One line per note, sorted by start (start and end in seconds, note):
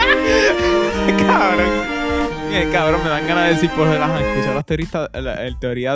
0.00 0.45 C4
0.00 0.45 D#4
0.00 0.21 G4
0.00 0.45 C5
0.22 0.45 A4
0.45 0.69 A#3
0.45 0.91 F4
0.45 1.39 A#4
0.45 0.91 D5
0.71 0.93 G#3
0.93 1.37 G3
0.93 1.86 D#4
0.93 1.37 D#5
1.37 1.83 G#3
1.37 1.85 C5
1.37 2.29 F5
1.85 2.30 A#3
1.85 2.30 D4
1.85 3.68 A#4
2.30 3.22 D#3
2.30 4.61 D#4
2.30 4.15 G5
3.26 3.70 D#4
3.68 4.15 C4
3.68 4.60 C5
4.15 4.61 G#3
4.15 4.61 G#5